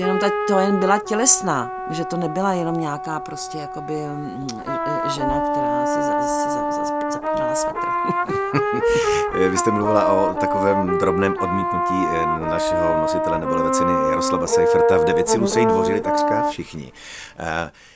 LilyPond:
\new Staff \with { instrumentName = "trombone" } { \time 4/4 \tempo 4 = 116 gis'2 fis'2~ | fis'1~ | fis'4 e'4 d'2~ | d'2 dis'4 f'4 |
g'8 gis'8 ais'8 gis'8 g'8 f'8 dis'4 | d'4 g'4 f'2 | dis'2 c'2 | ais4. a16 g16 a4 d'4 | }